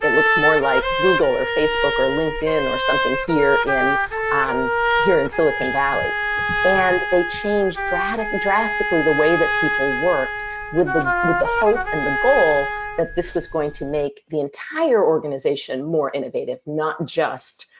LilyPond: \new Staff \with { instrumentName = "oboe" } { \time 4/4 \tempo 4 = 147 a'4. ais'8 c''4 ais'4~ | ais'2 c''2 | ais'4 g'4 a'4 ais'4~ | ais'4 gis'2.~ |
gis'2. g'4 | gis'1~ | gis'2~ gis'8 fis'8 f'4 | ais'8 gis'16 fis'16 gis'2. | }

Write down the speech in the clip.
It looks more like Google or Facebook or LinkedIn or something here in um, here in Silicon Valley. And they changed drastically the way that people worked with the with the hope and the goal that this was going to make the entire organization more innovative, not just